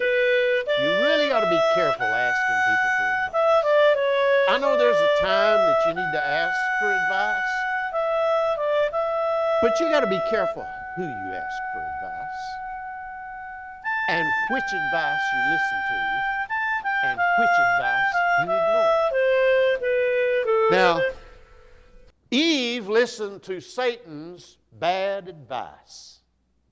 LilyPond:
\new Staff \with { instrumentName = "clarinet" } { \time 4/4 \tempo 4 = 91 b'4 d''4 e''4 fis''4~ | fis''4 e''8 d''8 cis''4 d''4 | e''4 fis''2. | e''4 d''8 e''2~ e''8 |
fis''1~ | fis''4 a''4 g''2~ | g''4 a''8 g''8 f''4 g''8 f''8 | e''4 c''4 b'4 a'8 b'16 c''16 | }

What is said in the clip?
You really ought to be careful asking people for advice. I know there's a time that you need to ask for advice, but you got to be careful who you ask for advice and which advice you listen to and which advice you ignore. Now, Eve listened to Satan's bad advice,